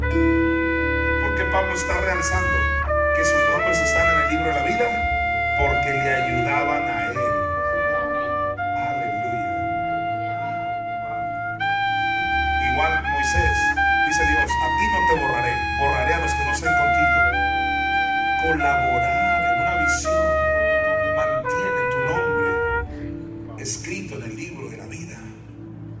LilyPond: \new Staff \with { instrumentName = "trumpet" } { \time 4/4 \tempo 4 = 84 b'2. cis''4 | d''4 e''4 f''2~ | f''2 d''2 | f''1~ |
f''16 g''2 gis''4 g''8 gis''16~ | gis''16 ais''4 gis''2 f''8.~ | f''16 g''4.~ g''16 f''2 | dis''2 b'4 ais'4 | }